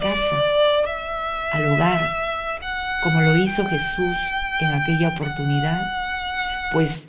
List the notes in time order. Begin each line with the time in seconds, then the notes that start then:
0.00 D5
0.85 E5
2.61 F#5
3.46 G5
5.22 F#5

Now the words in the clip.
casa, al hogar, como lo hizo Jesús en aquella oportunidad, pues